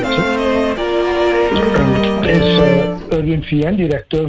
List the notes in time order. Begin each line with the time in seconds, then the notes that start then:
0.00 A3 C4 C5 F5
0.37 D#5
0.76 A#3 F4 A#4 D5
1.50 G3 A#3 D#5
2.24 F3 D4 A4 D5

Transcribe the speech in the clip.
was het, ehm, is uh, Erwin Vien, directeur